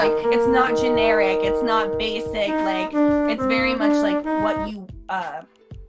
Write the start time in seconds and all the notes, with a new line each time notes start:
0.00 D#3
0.22 A#3
0.65 D#3
2.46 D#4
2.92 D4
3.37 C4
3.78 D4
4.23 D#4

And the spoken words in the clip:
like it's not generic it's not basic like it's very much like what you uh